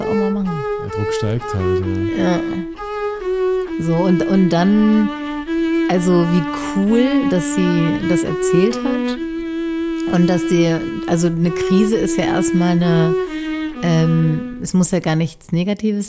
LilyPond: \new Staff \with { instrumentName = "viola" } { \time 4/4 \tempo 4 = 131 a'4 gis'4 a'4 gis'8 fis'8 | e'2 gis'4 fis'4 | e'2 d'2 | e'4 d'2 cis'4 |
d'4. e'8 fis'4 b4 | e'1~ | e'4 fis'4 e'2 | fis'4 dis'4 b2 | }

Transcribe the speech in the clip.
du auch mal machen. Der Druck steigt halt. Ja. Ja. So, und, und dann, also wie cool, dass sie das erzählt hat. Und dass die, also eine Krise ist ja erstmal eine, ähm, es muss ja gar nichts Negatives